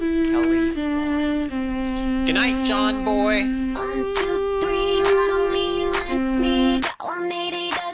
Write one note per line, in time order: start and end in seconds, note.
0.00 0.75 E4
0.75 1.49 D4
1.49 3.77 C4
3.77 6.04 G4
6.08 6.83 C4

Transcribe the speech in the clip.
Kelly Wand. Good night, John Boy. One, two, three, not only you and me got 180